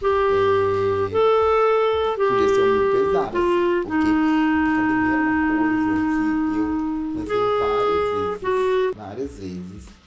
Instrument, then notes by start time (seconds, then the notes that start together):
clarinet
0.02 G4
1.11 A4
2.17 G4
3.32 F4
3.86 D#4
7.26 G#4
8.42 F#4